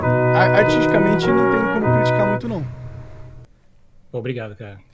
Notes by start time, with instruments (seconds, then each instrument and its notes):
0.00 tuba B2, trombone D#4, horn F#4, trumpet B4
0.63 tuba D#3
0.91 tuba E3
1.21 tuba F#3, trombone C#4, trumpet A#4
1.81 tuba B2, trombone D#4, trumpet B4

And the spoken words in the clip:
mesmo. Ar- Artisticamente não tem como criticar muito, não. Obrigado, cara.